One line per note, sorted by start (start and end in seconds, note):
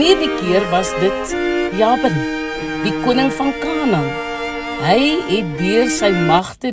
0.00 0.23 C4
0.00 0.43 D#4
0.00 0.43 G4
0.00 1.28 D#5
0.23 0.42 A#3
0.42 0.64 G#3
0.42 1.28 G#4
0.42 1.30 C5
0.65 0.86 A#3
0.89 1.29 C4
1.28 1.71 D4
1.28 1.71 F4
1.28 6.39 A#4
1.28 1.71 F5
1.71 2.56 D#4
1.71 3.43 D#4
1.71 3.41 G5
2.60 3.42 D#3
3.41 5.54 A#3
3.41 5.56 D4
3.41 5.54 F5
5.57 6.00 D#4
5.57 5.98 D#4
5.57 5.98 G5
5.98 6.39 D4
5.98 6.39 F4
5.98 6.39 F5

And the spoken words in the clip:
hierdie keer was dit Jabin, die koning van Kanaan. Hy het deur sy magte